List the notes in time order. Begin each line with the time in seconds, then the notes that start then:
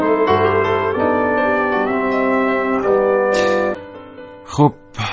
0.00 A3 E4 A4 C5
0.93 B3 D4 D5
1.43 G4
1.86 C4 E5
2.81 G3 B3 D5
3.32 F4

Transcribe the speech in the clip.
خب